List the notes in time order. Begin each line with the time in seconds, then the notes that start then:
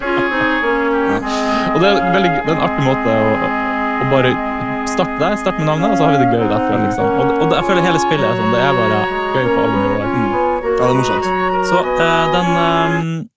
0.00 C#4 F4 G#4 C#5
0.29 C4 D#4
0.61 A#3 C#4
0.91 G4
1.19 G#3 C4 G#4 D#5
1.80 C#3 C#4 F5
2.42 G#3 C4 D#5
5.72 C#4
5.78 F5
6.35 C4 D#4 F#5
6.96 A#3 C#4 C#5
7.56 C#3 F4 G#5
8.16 F#3 F#4 A#5
9.09 G#3
9.39 A#3 C#4
9.71 B3
9.98 C#4 F4 G#5
10.31 B3
10.61 A#3 F#4 A#5
10.91 G#3 B4
11.21 F#3 C#5
11.52 A#4
11.82 B3 D#5 G#5
12.40 C#4 F4 C#5
12.73 G#4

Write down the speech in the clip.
Ja. og det er, veldig, det er en artig måte å, å bare starte der. Starte med navnet, og så har vi det gøy derfra. Mm. liksom. Og, og det, jeg føler hele spillet er sånn. Det er bare gøy på alle nivåer. Mm. ja, det er morsomt. Så eh, den eh,